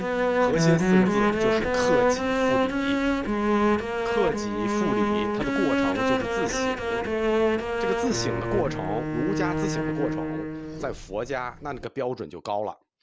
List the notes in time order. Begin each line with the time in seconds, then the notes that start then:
0.00 B3
0.54 E3
0.79 F#3
1.06 G#3
1.33 A3
1.64 B3
2.16 C4
2.69 C#4
3.26 G#3
3.79 A#3
4.32 G#3
5.43 C#4
5.95 C4
6.20 A#3
6.52 C4
6.77 A#3
7.05 A3
7.59 A#3
8.10 A#2
8.64 D#3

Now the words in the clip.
核心四个字就是克己复礼。克己复礼，它的过程就是自省。这个自省的过程，儒家自省的过程，在佛家那那个标准就高了，